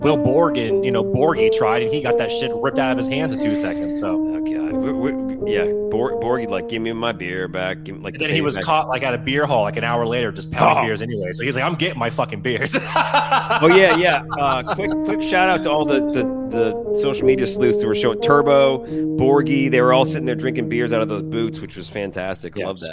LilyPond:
\new Staff \with { instrumentName = "tuba" } { \time 4/4 \tempo 4 = 89 d'4 g4 a4 ais4 | c'4 d'4 dis'4 c'4 | gis4 ais4 dis2~ | dis1~ |
dis1~ | dis2 dis'4. d'8 | c'8 ais8 gis8 g8 gis4 ais4 | dis1 | }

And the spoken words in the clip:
Will Borgen, you know, Borgie tried and he got that shit ripped out of his hands in two seconds. So, oh god, we, we, yeah, Bor- Borgie like, give me my beer back. Give, like, and then he was back. caught like at a beer hall like an hour later, just pounding oh. beers anyway. So he's like, I'm getting my fucking beers. oh yeah, yeah. Uh, quick, quick shout out to all the the the social media sleuths who were showing Turbo, Borgie. They were all sitting there drinking beers out of those boots, which was fantastic. Yeah, Love that.